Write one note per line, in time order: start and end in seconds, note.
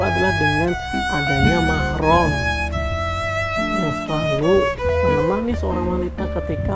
0.00 0.67 G#5
0.67 2.01 F#5
2.01 2.69 G#5
2.72 4.07 E5
4.07 4.41 D#5
4.42 4.76 C#5
4.78 5.46 B4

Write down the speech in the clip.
adalah dengan adanya mahram yang selalu menemani seorang wanita ketika